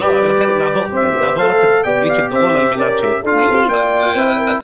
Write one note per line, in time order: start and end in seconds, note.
0.00 0.91 G3
0.00 1.39 G4
0.00 0.90 B4
0.00 0.91 D5
0.90 1.14 C4
0.90 1.83 C5
0.90 1.38 E5
1.16 1.38 B3
1.38 1.84 A3
1.38 1.84 A4
1.38 1.83 F5
1.83 2.30 B3
1.83 3.23 G4
1.83 2.30 D5
1.83 2.06 G5
2.08 2.31 F5
2.31 2.76 C4
2.31 2.76 C5
2.31 2.78 E5
2.76 3.22 C#4
2.76 3.21 A#4
2.76 3.01 D5
3.02 3.25 E5
3.21 3.46 D4
3.21 4.16 F4
3.21 3.67 A4
3.21 3.68 F5
3.49 3.68 C4
3.68 4.14 A#3
3.68 4.13 D5
3.68 4.60 G5
4.13 4.60 C4
4.13 4.61 E4
4.13 4.36 C5
4.37 4.60 A#4